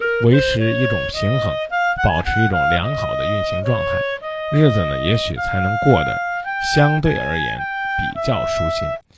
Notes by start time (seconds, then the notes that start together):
0.00 A#4
0.31 C5
0.59 C#5
1.13 D#5
1.70 F5
1.96 F#5
2.08 G#5
2.24 F#5
2.51 F5
2.81 D#5
3.63 C#5
4.21 D#5
5.36 F5
6.44 G5
7.03 G#5
7.57 G5
8.14 E5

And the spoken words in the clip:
维持一种平衡，保持一种良好的运行状态，日子呢也许才能过得相对而言比较舒心。